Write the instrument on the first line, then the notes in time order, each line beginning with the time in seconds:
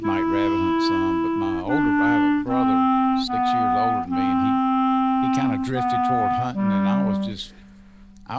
clarinet
0.00 E4
1.65 D4
2.44 C4
3.24 B3
4.07 C4
5.71 B3
6.51 G3